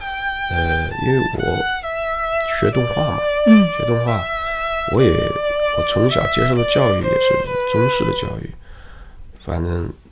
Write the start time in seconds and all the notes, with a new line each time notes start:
0.00 G5
0.90 A5
1.39 F#5
1.83 E5
2.72 D5
4.06 E5
4.97 D5
6.10 E5
6.56 D5
7.02 C5
7.45 B4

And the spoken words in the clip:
呃，因为我学动画嘛，嗯，学动画，我也我从小接受的教育也是中式的教育，反正